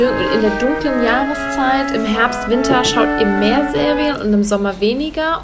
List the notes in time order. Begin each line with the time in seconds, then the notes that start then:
0.00 C4 D#4 G#4 C5
0.23 C#4
0.42 D#4 G4 A#4
0.82 C4 G#4 D#5
1.25 C#4 E5
2.08 G#3 B3 B4
2.47 A3 C#4 A4
2.90 D4 F#5
3.32 C#4
3.73 B3 B4 G#5